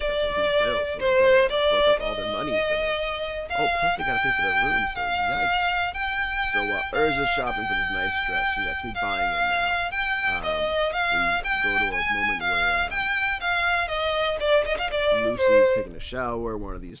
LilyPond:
\new Staff \with { instrumentName = "violin" } { \time 4/4 \tempo 4 = 121 d''2 c''4 d''4 | dis''2. f''4 | g''2 f''2 | g''2 f''4 g''4~ |
g''2 f''2 | g''4 dis''4 f''4 g''4 | gis''4 f''4 g''4 f''4 | dis''4 d''8 dis''16 f''16 d''4 c''4 | }